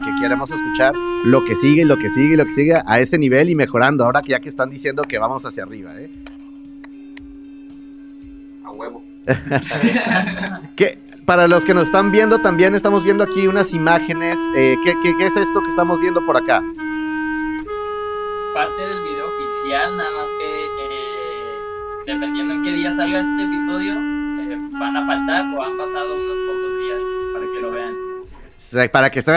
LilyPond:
\new Staff \with { instrumentName = "clarinet" } { \time 4/4 \tempo 4 = 68 cis'8 dis'8 f'4 dis'4 cis'4~ | cis'1~ | cis'1~ | cis'4 dis'4. e'8 fis'8 dis'8 |
e'2. dis'4 | gis'1~ | gis'4 d'2. | cis'4 fis'2. | }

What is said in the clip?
que queramos escuchar lo que sigue, lo que sigue, lo que sigue a ese nivel y mejorando. Ahora que ya que están diciendo que vamos hacia arriba, ¿eh? huevo. que para los que nos están viendo, también estamos viendo aquí unas imágenes. Eh, ¿qué, es esto que estamos viendo por acá? Parte del video oficial, nada más que eh, dependiendo en qué día salga este episodio, eh, van a faltar o han pasado unos pocos días para que lo vean. Para que estén